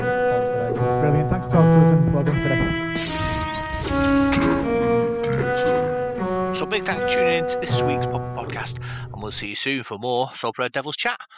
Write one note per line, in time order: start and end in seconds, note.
0.00 0.77 B3
0.77 1.53 B2
1.53 2.30 E3
2.32 3.07 E4
3.07 3.84 D#4
3.86 4.63 C#4
4.63 5.40 A#3
5.41 6.17 B3
6.17 6.94 F#3
6.94 7.69 B3
7.69 8.46 B2